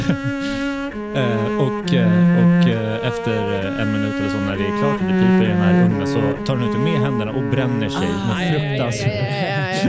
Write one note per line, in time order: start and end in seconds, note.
0.00 0.91 C#4
0.92 1.83 G#3
1.83 2.72 F3
2.72 3.62 A#3
3.62 4.53 C#4
4.55 4.99 G#3
4.99 5.45 F#3
5.47 5.90 F3
5.90 6.36 C#3
6.37 7.27 G#3
7.27 8.18 C#3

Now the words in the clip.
Eh, och eh, och eh, efter en minut eller så när det är klart och det piper i den här ugnen så tar hon ut det med händerna och bränner sig med fruktas.